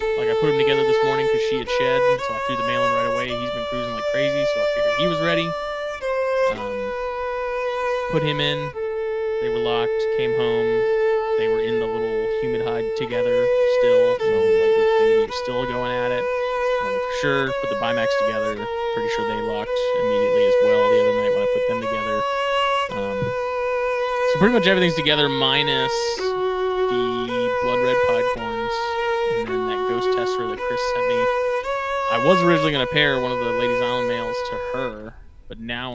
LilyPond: \new Staff \with { instrumentName = "violin" } { \time 4/4 \tempo 4 = 55 a'4. b'8 cis''4 d''4~ | d''4. c''8 b'2 | a'1 | b'4 a'4 b'2 |
cis''4 ais'4 b'2 | cis''4 b'2 ais'4 | fis'4 b'4 ais'4 fis'4 | b'4 cis''4 b'2 | }